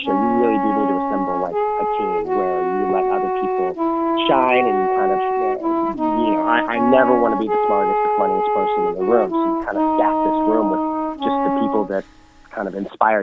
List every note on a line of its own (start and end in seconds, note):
0.00 1.48 C#4
1.50 2.24 G#4
2.24 3.72 F#4
3.73 4.45 E4
4.45 5.57 F#4
5.57 5.94 E4
5.95 6.69 D#4
6.70 7.44 C#4
7.45 8.94 G#4
8.95 9.27 F#4
9.27 9.64 E4
9.71 11.15 D#4
11.15 11.90 C#4